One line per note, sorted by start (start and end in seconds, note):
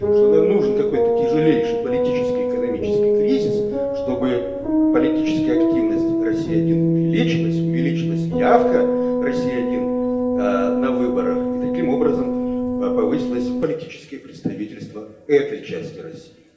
0.00 0.93 G#3
0.93 1.85 A#3
1.85 2.77 B3
2.81 3.71 G#3
3.71 4.63 C#4
4.64 5.53 D#4
5.53 6.45 E4
6.46 8.31 E3
8.32 13.62 B3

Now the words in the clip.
что нам нужен какой-то тяжелейший политический и экономический кризис, чтобы политическая активность России-1 увеличилась, увеличилась явка России-1 Э, на выборах. И таким образом повысилось политическое представительство этой части России.